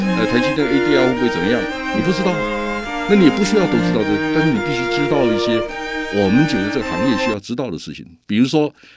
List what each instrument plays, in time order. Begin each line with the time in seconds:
0.00 cello C4, viola D#4, violin C5 G#5
0.58 cello D4, viola F4, violin A#4 F5
1.10 viola D#4, cello D#4, violin G5
1.44 cello D4
1.69 cello C4, violin C5
2.03 cello A#3
2.28 cello G#3, violin F5
2.82 cello A#3, viola D4, violin A#4
3.11 cello G#3, viola C4
3.43 cello G3, viola D4
3.71 cello F3
3.97 cello D#3, viola D#4, violin G5
4.54 cello A#3, viola F4, violin F5
5.12 violin D5
5.66 viola D#4, cello D#4, violin G5
6.25 cello D4
6.79 cello C4, violin C5 A5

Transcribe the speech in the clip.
呃，台积电 ADR 会不会怎么样？你不知道，那你也不需要都知道这，但是你必须知道一些。我们觉得这个行业需要知道的事情，比如说，